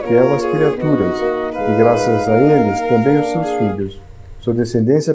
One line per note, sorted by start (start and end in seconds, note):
0.00 0.76 A#3
0.00 0.76 F4
0.00 0.42 A#4
0.00 0.75 C#5
0.42 0.79 G#4
0.76 1.13 B3
0.76 3.01 D#4
0.76 1.52 F#4
0.76 1.52 D#5
1.18 1.56 A#3
1.52 2.27 G#3
1.52 2.27 B4
1.52 3.78 F5
2.27 3.77 A#3
2.27 3.40 A#4
3.01 3.76 D4
3.42 3.80 G#4